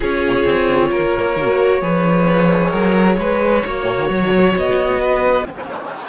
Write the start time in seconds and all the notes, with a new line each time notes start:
0.00 C#4 F4 G#4 C#5
0.45 C4
0.90 A#3 A#4
1.39 F#4
1.81 F3 G#4 B4
2.70 F#3 A#4
3.18 G#3 B4
3.64 A#3 F#4 C#5
4.09 F#3
4.56 B3 D#5
5.00 B4